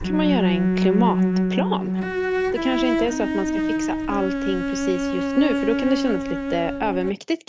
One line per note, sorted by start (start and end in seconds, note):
0.03 2.02 F#3
2.02 2.52 F#4
2.55 3.06 E4
3.07 4.08 D#4
4.08 7.12 C#4